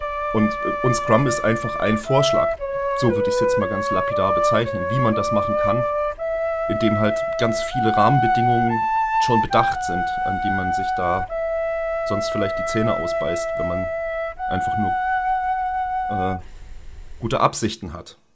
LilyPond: \new Staff \with { instrumentName = "flute" } { \time 4/4 \tempo 4 = 117 d''1 | e''4 cis''4 b'4 cis''4 | d''4 cis''4 d''2 | e''2. fis''4~ |
fis''4 a''4. g''8 fis''4~ | fis''2 e''2~ | e''1 | fis''1 | }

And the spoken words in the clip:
Und, äh, und Scrum ist einfach ein Vorschlag. So würde ich es jetzt mal ganz lapidar bezeichnen, wie man das machen kann in dem halt ganz viele Rahmenbedingungen schon bedacht sind, an die man sich da sonst vielleicht die Zähne ausbeißt, wenn man einfach nur äh, gute Absichten hat,